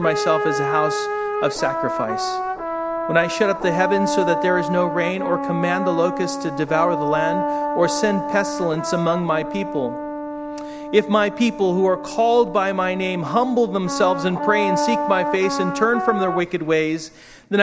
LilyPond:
\new Staff \with { instrumentName = "trombone" } { \time 4/4 \tempo 4 = 117 gis'2. e'4 | fis'4 e'2 d'4~ | d'2 cis'2~ | cis'4 d'2.~ |
d'4 e'4 d'2~ | d'1~ | d'2. cis'4 | d'2 cis'4 fis'4 | }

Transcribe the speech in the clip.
myself as a house of sacrifice. When I shut up the heavens so that there is no rain, or command the locusts to devour the land, or send pestilence among my people, if my people who are called by my name humble themselves and pray and seek my face and turn from their wicked ways, then